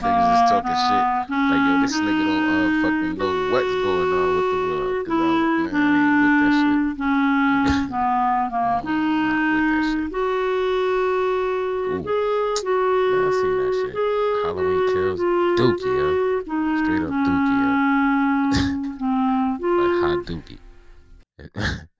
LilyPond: \new Staff \with { instrumentName = "clarinet" } { \time 4/4 \tempo 4 = 95 ais4 b4 cis'4 dis'4~ | dis'4 fis'2. | e'4 d'2 cis'4~ | cis'8 b4 ais8 dis'2 |
fis'2. gis'4 | fis'2 gis'4 fis'4 | f'4 fis'4 dis'4 cis'4~ | cis'2 c'4 f'4 | }